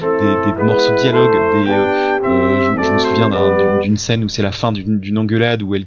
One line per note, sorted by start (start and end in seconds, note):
0.00 0.55 A3
0.00 0.55 C4
0.00 1.65 E4
0.00 0.56 A4
0.56 1.10 G#3
0.56 1.11 B3
0.56 1.12 B4
1.10 1.65 A3
1.10 1.67 A3
1.10 1.65 C5
1.65 2.21 B3
1.65 2.21 D4
1.65 2.75 G4
1.65 2.20 G5
2.21 2.76 C4
2.21 3.32 C4
2.21 2.77 E5
2.77 3.31 A3
2.77 3.32 F#4
2.77 3.04 D5
3.04 3.32 C5
3.31 3.87 G3
3.31 3.86 B3
3.31 3.88 G4
3.31 3.87 D5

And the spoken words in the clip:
des, des morceaux de dialogue des euh, euh, je, me souviens d'un- d'une scène où c'est la fin d'une engueulade où elle